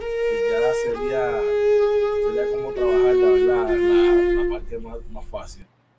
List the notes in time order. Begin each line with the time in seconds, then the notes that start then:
0.00 A#4
0.94 G#4
2.75 F#4
3.66 F4